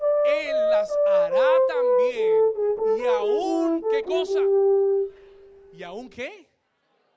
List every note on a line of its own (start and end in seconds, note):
0.00 0.43 D5
0.45 0.87 D#5
0.88 1.29 D5
1.29 1.71 C5
1.71 2.13 B4
2.15 2.55 A4
2.55 2.76 G#4
2.77 2.99 A4
2.99 3.19 B4
3.19 3.40 G#4
3.41 3.82 E4
3.82 4.03 A4
4.06 4.26 F#4
4.26 5.11 G4